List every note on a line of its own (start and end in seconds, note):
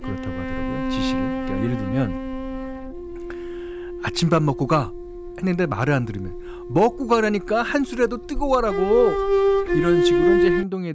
0.00 2.90 C4
2.90 8.68 F4
8.68 9.65 G4
9.67 10.63 F4